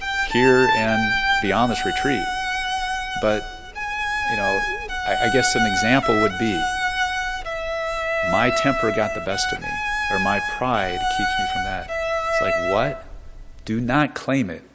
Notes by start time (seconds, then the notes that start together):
0.00 G5
0.29 A5
0.88 G5
1.44 F#5
3.75 G#5
4.88 F#5
6.02 E5
6.29 F#5
7.44 E5
9.29 F#5
9.61 G#5
10.73 F#5
11.88 E5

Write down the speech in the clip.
here and beyond this retreat. But, you know, I, I guess an example would be my temper got the best of me, or my pride keeps me from that. It's like, what? Do not claim it.